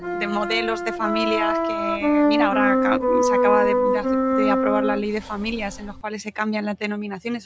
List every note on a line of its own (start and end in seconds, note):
0.00 0.99 F4
0.99 1.99 E4
2.00 2.49 D4
2.49 2.99 C4
2.99 3.99 B3
4.01 5.01 C4